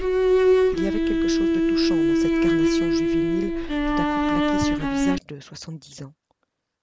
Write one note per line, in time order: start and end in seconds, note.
0.00 0.74 F#4
0.74 3.68 E4
3.68 4.79 D4
4.81 5.18 C#4